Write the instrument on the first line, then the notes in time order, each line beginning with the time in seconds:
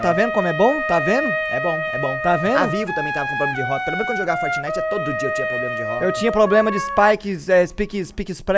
trumpet
0.00 D#5
2.86 G#5
3.54 F#5
4.27 F5
4.66 D#5
6.44 C#5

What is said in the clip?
Tá vendo como é bom? Tá vendo? É bom, é bom. Tá vendo? A Vivo também tava com problema de rota. Pelo menos quando eu jogava Fortnite, é todo dia eu tinha problema de rota. Eu tinha problema de spikes, é, speak, speak